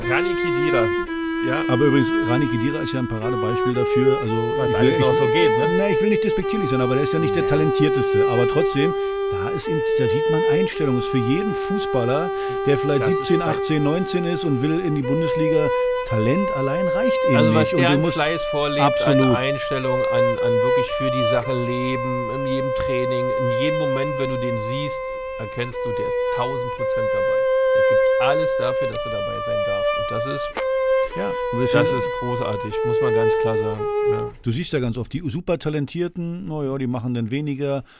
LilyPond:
\new Staff \with { instrumentName = "violin" } { \time 4/4 \tempo 4 = 56 f'4 e'2 fis'8 gis'8 | a'2 g'2~ | g'4 a'4 g'2~ | g'2 b'4 c''4~ |
c''4 d''4. c''8 b'8 d''8 | c''1 | b'4 c''2 d''4~ | d''8 c''8 b'4. a'4 gis'8 | }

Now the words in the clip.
Rani Kedira. Ja, Aber übrigens, Rani Kedira ist ja ein Paradebeispiel dafür. Also Was ich alles will, noch ich, so geht, ne? Na, ich will nicht despektierlich sein, aber der ist ja nicht der Ja. talentierteste. Aber trotzdem, da ist eben, da sieht man Einstellung. Ist für jeden Fußballer, der vielleicht Das ist 17, bei- 18, 19 ist und will in die Bundesliga, Talent allein reicht eben also was nicht. Und der du an musst, Fleiß vorlebt, absolut. an Einstellung, an, an wirklich für die Sache leben, in jedem Training, in jedem Moment, wenn du den siehst, erkennst du, der ist 1000 Prozent dabei. Der gibt alles dafür, dass er dabei sein darf. Und das ist, ja, das ja, ist großartig, muss man ganz klar sagen. Ja. du siehst ja ganz oft die super Talentierten, naja, die machen dann weniger.